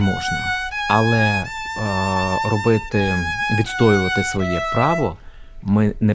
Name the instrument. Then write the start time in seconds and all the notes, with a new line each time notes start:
violin
0.00 F#5
0.71 G#5
1.44 A5
2.92 G#5
3.65 F#5
4.39 E5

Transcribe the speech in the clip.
можна, але е, робити, відстоювати своє право ми не